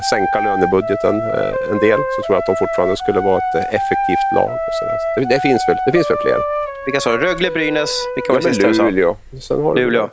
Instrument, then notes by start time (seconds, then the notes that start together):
flute
0.00 G5
0.79 E5
1.52 C5
2.22 E5
2.97 F#5
3.74 G5
4.46 E5
5.22 F#5
5.93 D5
6.66 C#5
7.41 B4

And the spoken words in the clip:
sänka lönebudgeten eh, en del så tror jag att de fortfarande skulle vara ett effektivt lag. Och så, så det, det, finns väl, det finns väl fler. Vilka sa du? Rögle, Brynäs? Vilka var det sista Luleå. Sen har Luleå.